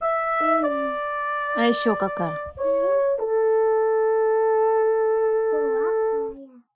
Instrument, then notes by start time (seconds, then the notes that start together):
horn
0.01 E5
0.63 D5
2.57 C#5
3.18 A4